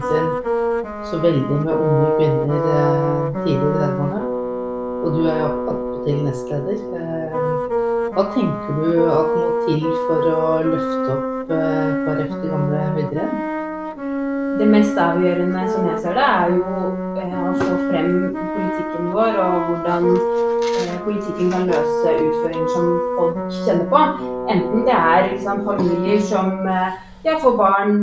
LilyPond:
\new Staff \with { instrumentName = "bassoon" } { \time 4/4 \tempo 4 = 72 b8 ais8 gis4 dis4 e4 | fis4 b,2.~ | b,8. b8 ais8 gis4 ais4 b16~ | b8. c'4 cis'4 fis4 dis'16~ |
dis'8. cis'2 a8 gis8 fis16~ | fis8. cis'4~ cis'16 dis'4 e'4 | ais4 gis4 ais4 b4 | fis4 b,2 fis4 | }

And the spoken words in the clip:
sin så veldig med unge kvinner tidlig i 30-årene. Og du er attpåtil nestleder. Uh, hva tenker du at må til for å løfte opp KrF til gamle høyder igjen? Det mest avgjørende, som jeg ser det, er jo å få frem politikken vår og hvordan Eh, politikken kan løse utfordringer som folk kjenner på. Enten det er liksom, familier som eh, ja, får barn